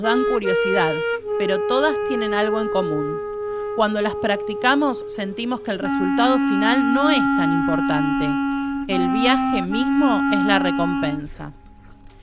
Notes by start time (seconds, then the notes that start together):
0.00 G#4
0.43 A#4
1.20 G#4
5.80 C#4
8.88 C4
9.68 C#4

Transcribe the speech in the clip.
dan curiosidad, pero todas tienen algo en común. Cuando las practicamos sentimos que el resultado final no es tan importante. El viaje mismo es la recompensa.